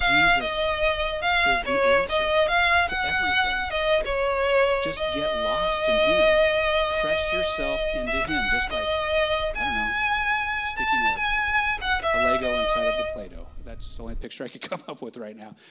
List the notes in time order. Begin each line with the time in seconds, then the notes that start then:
0.00 F5
0.40 D#5
1.21 F5
1.65 C#5
2.09 D#5
2.48 F5
2.88 F#5
3.70 D#5
4.05 C#5
4.96 D#5
8.06 E5
8.27 F#5
8.70 D#5
9.55 G#5
10.76 A5
11.16 G#5
11.81 F#5
12.02 E5
12.41 D#5